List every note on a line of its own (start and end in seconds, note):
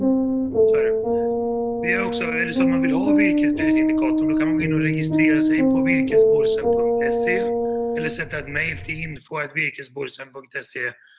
0.00 0.51 C4
0.53 1.03 A3
1.03 2.55 A#3
2.55 3.04 C4
3.04 3.55 D4
3.58 4.59 D#4
4.59 5.09 D#3
5.09 5.58 D#4
5.58 6.09 C4
6.10 6.61 A3
6.62 8.14 A#3